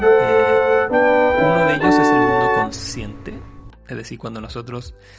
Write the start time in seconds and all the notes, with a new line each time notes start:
0.00 A3 A4 C5 F#5
0.88 B3 D4 B4 G5
1.33 C#4 E4
1.77 D4 F#4 A4 A5
2.25 C#4